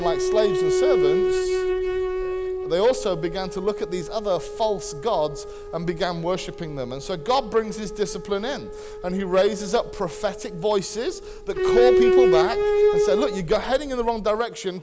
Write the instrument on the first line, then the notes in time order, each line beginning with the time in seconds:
viola
0.00 F#4
2.71 G#4
11.56 F#4
12.48 G#4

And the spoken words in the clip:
like slaves and servants they also began to look at these other false gods and began worshipping them. And so God brings his discipline in and he raises up prophetic voices that call people back and say, Look, you're heading in the wrong direction,